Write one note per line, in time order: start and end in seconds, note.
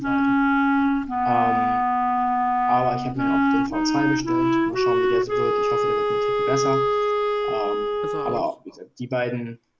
0.00 1.05 C#4
1.07 3.15 B3
3.15 3.67 C#4
3.69 4.22 D#4
4.23 4.71 E4
4.71 5.24 F#4
5.26 8.42 G#4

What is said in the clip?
Seite. Ähm, aber ich habe mir auch den V2 bestellt. Mal schauen, wie der so wird. Ich hoffe, der wird einen Ticken besser. Ähm, also aber auch, wie gesagt, die beiden